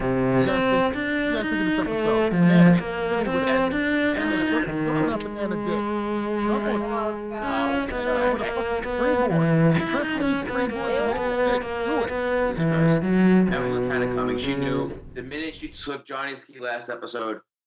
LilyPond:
\new Staff \with { instrumentName = "cello" } { \time 4/4 \tempo 4 = 129 c4 c'4 d'4 dis'4 | a4 f4 ais4 c'4 | d'4 dis'4 dis4 gis4~ | gis1 |
cis'4 b4 ais4 b4 | e4 e'8 dis'8 cis'8 b8 ais4 | b4 ais4 b4 e4 | fis4 b,2 cis4 | }